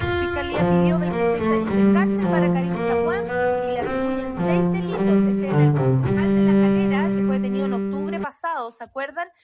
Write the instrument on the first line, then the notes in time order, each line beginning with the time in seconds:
double bass
0.00 F4
0.58 F3
1.11 A#3
1.39 A3
1.69 G3
2.23 F3
2.74 A#3
3.27 B3
3.85 C4
4.37 F3
4.96 G3
5.51 D3
5.77 C3
6.06 G3